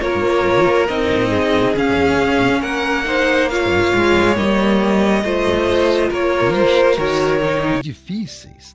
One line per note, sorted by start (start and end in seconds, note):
0.00 0.88 A#3
0.00 0.87 F4
0.00 1.29 A#4
0.00 0.87 C#5
0.87 1.75 C4
0.87 1.76 D#4
0.87 1.74 D#5
1.29 2.59 G#4
1.76 3.04 C#4
1.76 2.61 C#4
1.76 2.61 F5
2.60 3.92 A#3
2.60 3.04 A#4
2.60 3.48 F#5
3.04 3.48 D#4
3.04 3.50 C5
3.49 4.35 F4
3.49 5.24 C#5
3.49 4.36 F5
3.93 4.36 G#3
4.35 5.23 G3
4.35 5.22 A#3
4.35 6.10 D#5
5.23 6.10 A3
5.23 6.96 F4
5.23 6.09 C5
6.09 6.97 A#3
6.09 7.81 A#4
6.09 6.53 C#5
6.53 6.96 C5
6.96 7.81 D#3
6.96 7.39 F#4
6.96 7.81 C#5
7.40 7.81 D#4